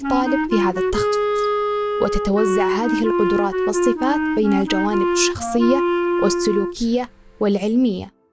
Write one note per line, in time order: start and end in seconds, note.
0.00 0.23 C#4
0.23 0.46 D#4
0.48 0.71 F4
0.72 0.91 F#4
0.91 2.31 G#4
2.33 2.79 F#4
2.79 3.02 D#4
3.02 3.49 F4
3.49 3.71 F#4
3.71 3.95 F4
3.95 4.40 D#4
4.40 4.63 C#4
4.64 4.87 D#4
4.88 5.35 F4
5.36 5.58 A#3
5.58 6.74 F4